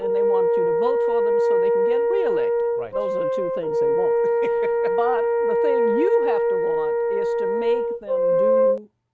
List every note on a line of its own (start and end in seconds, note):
0.00 2.91 A#4
2.91 3.62 C5
3.62 8.01 A#4
8.07 8.78 C5